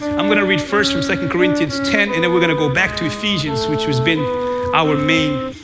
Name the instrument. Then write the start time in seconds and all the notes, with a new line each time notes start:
bassoon
0.00 D4
0.67 C#4
1.36 D4
1.67 C#4
2.06 B3
2.76 G#3
3.45 A3
4.14 B3
4.82 C4